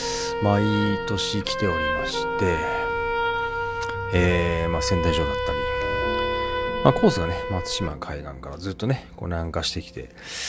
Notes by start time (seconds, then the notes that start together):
0.00 A#4
1.45 C5
2.13 A#4
4.29 B4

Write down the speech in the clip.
毎年来ておりまして、えー、まあ仙台城だったり、まあコースがね、松島海岸からずっとね、こう南下してきて、